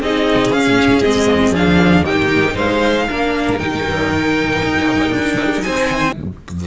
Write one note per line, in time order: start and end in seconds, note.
0.00 0.51 C4
0.00 0.51 D#4
0.00 2.04 G#4
0.00 0.52 D#5
0.51 1.02 C#4
0.51 1.03 C#4
0.51 1.01 F5
1.01 1.51 G#3
1.01 1.54 C4
1.01 1.52 D#5
1.51 2.02 F3
1.51 2.05 D4
1.51 2.05 F5
2.04 2.55 D#3
2.04 3.08 D#4
2.04 2.54 G4
2.04 2.56 G5
2.54 3.07 G#3
2.54 3.05 C5
2.54 3.58 F5
3.08 3.59 A#3
3.08 3.58 D4
3.08 5.64 A#4
3.58 4.61 D#3
3.58 6.12 D#4
3.58 5.62 G5
4.63 5.10 D#4
5.10 5.61 D4
5.62 6.12 C4
5.62 6.12 C5
5.62 6.12 G#5